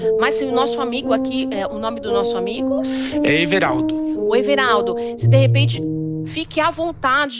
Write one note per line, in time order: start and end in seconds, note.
0.00 0.49 A3
0.49 1.01 A#3
1.03 1.52 C4
1.52 2.05 C#4
2.07 2.56 A#3
2.56 3.09 C4
3.11 3.63 D4
3.65 4.15 D#4
4.15 4.66 G#3
4.66 5.18 A#3
5.21 5.73 A#2
5.74 6.26 D#3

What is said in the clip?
Mas se o nosso amigo aqui, é, o nome do nosso amigo? É Everaldo. O Everaldo, se de repente fique à vontade